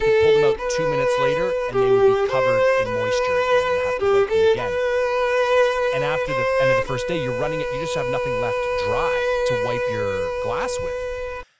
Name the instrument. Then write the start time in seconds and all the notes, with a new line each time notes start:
violin
0.00 A4
0.58 B4
1.72 G4
2.28 C5
2.85 B4
3.99 G4
4.29 A4
4.57 B4
6.27 C5
6.86 B4